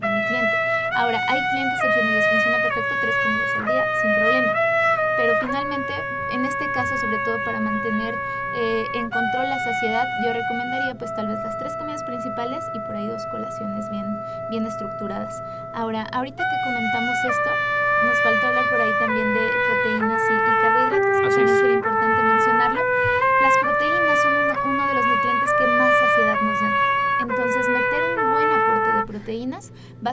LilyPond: \new Staff \with { instrumentName = "trumpet" } { \time 4/4 \tempo 4 = 66 e''4 fis''4 dis''4 cis''4 | dis''4 e''8 dis''8 cis''2~ | cis''2 fis''2 | e''1~ |
e''2 fis''4 d''4~ | d''4 b'4 a'4 g'4 | a'4 b'8 c''8 d''4 cis''4 | d''4 cis''4 b'4 a'4 | }